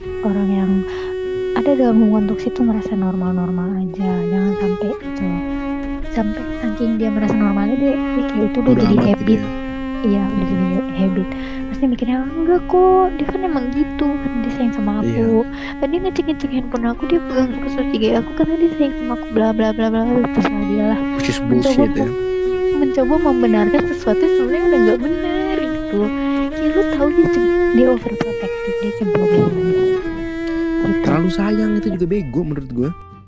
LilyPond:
\new Staff \with { instrumentName = "viola" } { \time 4/4 \tempo 4 = 60 fis'1 | gis'4 cis'4 dis'4 cis'4~ | cis'4 c'2. | cis'1~ |
cis'4 c'8 cis'8 dis'2 | cis'2 fis'4 f'4 | fis'8 f'8 dis'4 cis'8 dis'8 f'4 | ais'4 gis'8 fis'8 e'2 | }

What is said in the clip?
orang yang ada dalam hubungan toksik tuh merasa normal-normal aja, jangan sampai itu sampai saking dia merasa normalnya dia, dia kayak itu udah, udah jadi habit. gitu ya? Iya udah Mm-mm. jadi habit. Pasti mikirnya enggak kok dia kan emang gitu karena dia sayang sama aku. Dan dia ngecek ngecek handphone aku dia pegang password IG aku karena dia sayang sama aku bla bla bla bla terserah dia lah. Which is Mencoba ya mem- mencoba membenarkan sesuatu yang sebenarnya udah nggak bener gitu kayak lu tahu dia ce- dia overprotective dia cemburuan gitu. Terlalu sayang itu juga bego menurut gue